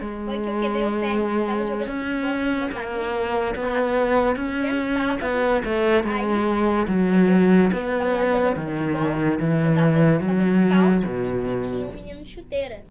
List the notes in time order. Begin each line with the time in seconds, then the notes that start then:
0.00 G#3
1.86 C#4
2.71 A#3
3.55 B3
4.36 C#4
5.21 B3
5.64 A3
6.03 G#3
6.87 F#3
7.72 B3
8.56 D#3
9.39 E3
10.20 F#3
11.05 B2